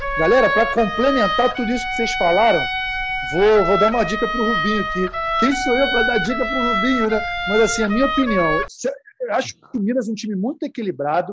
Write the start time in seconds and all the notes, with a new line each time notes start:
0.00 C#5
0.76 D#5
1.54 F#5
3.54 E5
3.91 D#5
5.12 E5
5.50 F#5
6.28 E5
7.08 F5
7.89 D#5
8.25 C#5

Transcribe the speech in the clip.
Galera, para complementar tudo isso que vocês falaram, vou, vou dar uma dica para o Rubinho aqui. Quem sou eu para dar dica para o Rubinho, né? Mas, assim, a minha opinião, eu acho que o Minas é um time muito equilibrado,